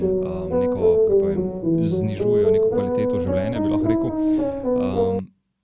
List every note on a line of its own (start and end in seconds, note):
0.00 0.50 F#3
0.50 0.78 B3
0.80 1.08 A3
1.08 1.35 G3
1.36 1.62 F#3
1.62 1.90 E3
1.90 2.17 F#3
2.18 2.42 G#3
2.42 2.70 A3
2.71 3.26 B3
3.26 3.54 C#4
3.54 3.82 D#4
3.84 4.09 E4
4.09 4.37 D#4
4.38 4.63 C#4
4.63 4.91 B3
4.95 5.19 A#3